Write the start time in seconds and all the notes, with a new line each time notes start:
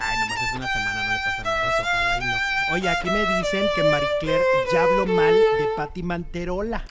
0.00 A5
0.29 A#5
0.36 A5
0.62 G5
1.44 E5
1.83 F5
2.19 G5
2.82 F5
3.05 E5
3.42 D5
4.25 C5
4.65 B4
5.06 A4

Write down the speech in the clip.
Ay, nomás es una semana, no le pasa nada. Pues ojalá y no. Oye, aquí me dicen que Marie Claire ya habló mal de Patti Manterola.